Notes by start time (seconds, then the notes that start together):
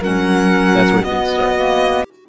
0.00 F#3 C#4 A#4 F#5
1.01 B3 F#4 D#5
1.54 A#3